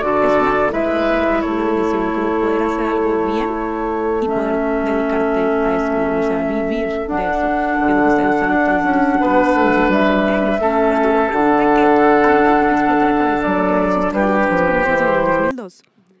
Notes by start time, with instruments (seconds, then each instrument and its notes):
0.00 bassoon D3, clarinet F#4, oboe A4, flute D5
0.69 bassoon G#3, clarinet E4, oboe B4, flute E5
1.41 bassoon A3, oboe A4, flute C#5
4.26 clarinet C#4, flute E5
7.06 clarinet D4, bassoon D4, flute F#5
7.79 bassoon D3
8.47 bassoon D4
8.83 bassoon C#4
9.20 bassoon B3, oboe B4
9.54 bassoon A3
9.89 bassoon G3, flute E5
10.59 bassoon A3, clarinet C#4, oboe A4
11.30 bassoon D3, clarinet D4, flute F#5
13.41 bassoon F#3, flute D5
14.11 bassoon G3, oboe G4, flute B4
14.49 bassoon F3
14.84 bassoon E3, clarinet E4, flute C5